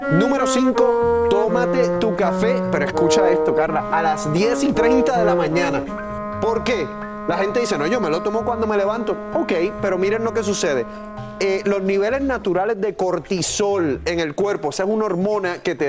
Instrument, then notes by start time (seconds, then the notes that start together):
bassoon
0.00 C#4
0.36 C4
0.74 A#3
1.46 F3
2.20 F#3
2.92 D#3
3.66 G#3
4.38 C#3
4.73 D#3
5.14 F3
5.49 C#3
5.87 G#3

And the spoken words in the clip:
Número 5, tómate tu café, pero escucha esto, Carla, a las 10 y 30 de la mañana. ¿Por qué? La gente dice, no, yo me lo tomo cuando me levanto. Ok, pero miren lo que sucede. Eh, los niveles naturales de cortisol en el cuerpo, esa es una hormona que te